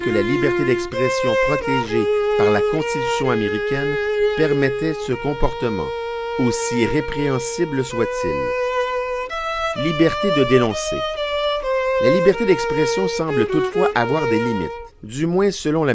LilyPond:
\new Staff \with { instrumentName = "violin" } { \time 4/4 \tempo 4 = 129 f'2 c''4. ais'8 | gis'2 ais'4 gis'4~ | gis'2. ais'4~ | ais'1~ |
ais'4 b'2. | e''4 d''2 dis''4 | d''4 c''4. ais'4.~ | ais'8 gis'8 fis'8 gis'8 ais'2 | }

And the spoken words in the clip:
que la liberté d'expression protégée par la Constitution américaine permettait ce comportement, aussi répréhensible soit-il. Liberté de dénoncer. La liberté d'expression semble toutefois avoir des limites, du moins selon la